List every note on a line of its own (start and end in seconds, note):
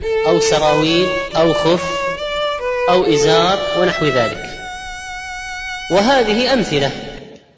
0.02 0.63 A4
0.63 0.85 B4
0.87 1.30 C#5
1.30 1.74 D5
1.76 2.17 C#5
2.17 2.59 D5
2.59 3.02 B4
3.04 3.47 A4
3.49 3.91 D5
3.91 4.34 E5
4.34 7.17 F#5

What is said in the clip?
أو سراويل أو خف أو إزار ونحو ذلك. وهذه أمثلة.